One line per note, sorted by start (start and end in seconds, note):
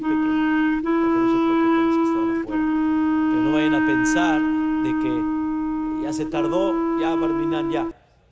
0.00 0.81 D#4
0.82 2.44 E4
2.48 6.30 D#4
6.30 7.91 E4